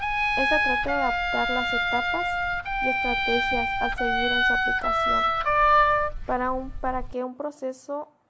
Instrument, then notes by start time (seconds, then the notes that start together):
oboe
0.00 G#5
0.87 F5
2.64 G5
3.96 F#5
4.82 E5
5.44 D5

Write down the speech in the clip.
Esta trata de adaptar las etapas y estrategias a seguir en su aplicación. Para, un, para que un proceso